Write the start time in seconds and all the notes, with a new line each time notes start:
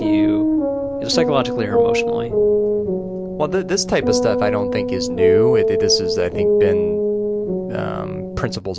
0.00 D#4
0.57 C#4
1.12 B3
1.71 A#3
2.29 G#3
2.85 F#3
4.02 B3
5.16 A3
6.33 G#3
7.46 F#3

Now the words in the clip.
you either psychologically or emotionally? Well, th- this type of stuff I don't think is new. It, it, this has, I think, been um, principles